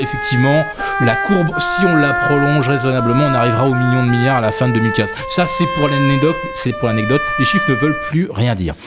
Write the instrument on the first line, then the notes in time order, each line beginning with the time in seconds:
oboe
0.00 G#4
0.77 G4
1.50 F4
2.95 E4
3.69 F4
4.06 G4
4.41 A4
5.18 C5
6.70 D5